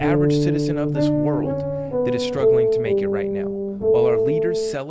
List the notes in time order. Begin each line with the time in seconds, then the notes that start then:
0.00 D3
0.94 D4
1.44 C#4
1.91 B3
2.39 A3
2.85 G3
3.81 A3